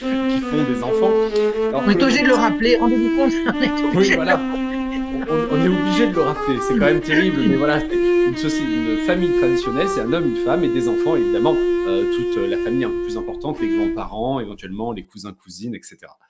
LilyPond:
\new Staff \with { instrumentName = "viola" } { \time 4/4 \tempo 4 = 137 c'4 b4 a4 gis8 a8 | b8 c'8 d'4 e'2 | d'4 c'2. | ais8 c'8 d'4 g'8 gis'8 g'8 f'8 |
dis'2 f'4 dis'4~ | dis'4 f'4 g'4 f'4~ | f'1~ | f'2. e'4 | }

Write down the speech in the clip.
qui font des enfants. Alors, on est obligé de le rappeler. Rendez-vous compte, on est obligé. Oui, voilà. on, on, est obligé de le rappeler. C'est quand même terrible, mais voilà, c'est une société, une famille traditionnelle, c'est un homme, une femme et des enfants, évidemment, euh, toute la famille un peu plus importante, les grands-parents, éventuellement les cousins, cousines, etc.